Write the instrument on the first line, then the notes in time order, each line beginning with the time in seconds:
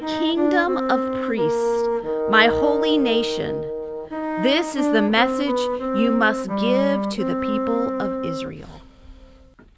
bassoon
0.00 D#4
0.35 D4
0.66 C4
1.35 A#3
2.02 D#3
4.10 D#4
4.75 D4
5.15 C4
5.45 B3
5.78 C4
6.47 G3
7.16 C4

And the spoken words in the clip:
kingdom of priests, my holy nation. This is the message you must give to the people of Israel.